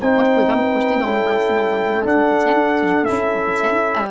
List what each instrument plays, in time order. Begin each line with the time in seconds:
0.00 tuba C4, trombone D#4, horn C5, trumpet G5
0.54 horn B4
1.01 tuba C#4, trombone E4, horn A4
2.03 trombone D4, tuba D4, trumpet F#5
3.04 tuba C#4, trombone E4, trumpet E5